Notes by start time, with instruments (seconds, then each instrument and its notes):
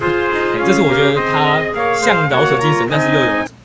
0.00 clarinet F4, double bass F4, trumpet G#4 C5
0.31 double bass D#4
0.58 double bass C#4, trumpet F5
0.86 clarinet G4, trumpet A#4
1.13 double bass C4, clarinet G#4, trumpet C5 D#5
1.44 trumpet D#5
1.73 double bass A#3, trumpet C#5 F5
2.01 double bass G#3, trumpet C5
2.30 double bass A#3, clarinet F#4, trumpet C#5 F#5
2.58 clarinet F4, trumpet A#5
2.89 double bass C4, clarinet D#4, trumpet D#5 G#5